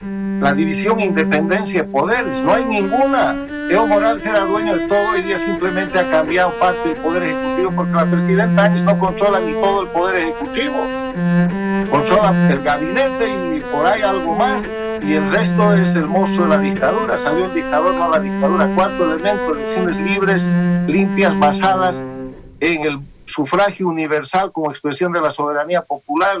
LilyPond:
\new Staff \with { instrumentName = "cello" } { \time 4/4 \tempo 4 = 86 g2. c'4 | cis'4 d'4 e'4 f'8 e'8 | d'8 c'8 ais4 c'4 f4~ | f4 a4 ais4 c'4 |
f8 g8 a8 f8 c'4. b8 | c'8 gis8 a8 g8 f4 g4 | a8 b8 c'4 g4 c'8 b8 | a8 g8 f4 g4 c4 | }